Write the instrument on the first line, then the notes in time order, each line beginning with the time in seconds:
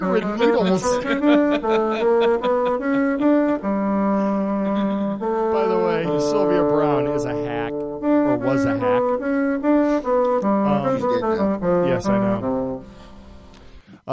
bassoon
0.00 F#3
0.21 G#3
0.37 A#3
0.58 F#3
0.81 B3
1.03 C#4
1.20 D4
1.61 A3
1.99 A#3
2.40 B3
2.79 C#4
3.19 D4
3.62 G3
5.19 A3
6.03 D3
8.00 D4
8.38 C#4
8.78 B3
9.19 C#4
9.62 D4
10.03 B3
10.41 G3
10.83 C4
10.99 B3
11.21 A3
11.36 G3
11.61 F3
12.03 G3
12.39 C3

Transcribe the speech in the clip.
her with needles. By the way, Sylvia Browne is a hack, or was a hack. Um, She's dead now. yes, I know. But